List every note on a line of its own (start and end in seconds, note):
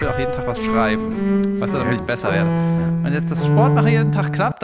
0.01 0.56 B3
0.56 1.12 A3
1.13 1.68 G3
1.68 2.25 F#3
2.28 3.39 E3
3.39 4.52 D3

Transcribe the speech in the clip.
will auch jeden Tag was schreiben. Weißt du, Sehr damit ich gut. besser werde. Ja. Und jetzt das Sport machen jeden Tag klappt,